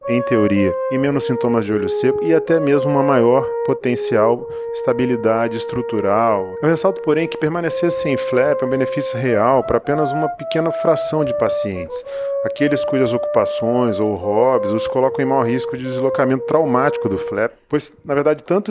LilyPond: \new Staff \with { instrumentName = "horn" } { \time 4/4 \tempo 4 = 110 cis''4 c''4 ais'4 gis'4~ | gis'8 cis''8 c''4 ais'4 gis'4 | ais'1~ | ais'2 c''2~ |
c''4 d''8 e''8 f''4 e''4~ | e''8 d''4 cis''16 b'16 cis''4 d''4~ | d''2 c''4. ais'8~ | ais'4 c''4 ais'2 | }